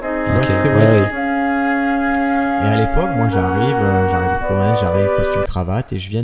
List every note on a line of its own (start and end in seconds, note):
0.00 1.09 C4
0.00 1.10 D#4
0.00 3.28 G#4
0.00 1.11 D#5
1.10 4.37 C#4
1.10 3.28 C#4
1.10 3.30 F5
3.30 4.39 A#3
3.30 4.92 F#4
3.30 4.40 F#5
4.38 4.93 B3
4.38 5.46 B3
4.38 5.46 D5
4.92 5.46 G4
4.92 5.46 B4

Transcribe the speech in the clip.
Tu vois qui c'est ouais, Wade oui. Et à l'époque, moi j'arrive, euh, j'arrive de province, j'arrive costume cravate et je viens